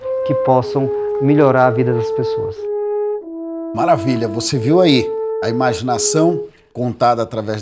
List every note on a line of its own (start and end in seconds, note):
0.00 0.60 C5
0.60 1.58 G#4
1.61 2.56 A4
2.56 3.21 G#4
3.21 4.52 E4
4.53 5.83 A4
5.84 6.49 G#4